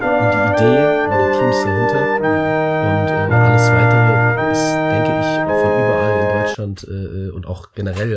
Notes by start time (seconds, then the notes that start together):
0.00 B3 D4 D5 F5
0.53 A3 G5
1.10 G3 C5 A5
1.38 A#5
1.65 A#4 A5
2.19 D#3 D#4 G5
3.28 A#2 D4 F5
4.35 D#3 D#4 G5
5.45 G#3 C5 G#5